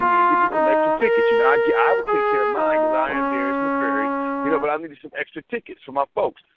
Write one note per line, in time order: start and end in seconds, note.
0.00 0.51 F4
0.51 0.99 D#4
0.99 2.03 A#4
2.07 2.57 G#4
2.57 3.08 D#4
3.11 4.65 C#4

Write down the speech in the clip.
me and get me some extra tickets. You know, I I would take care of mine because I am Darius McCrary, you know, but I needed some extra tickets for my folks.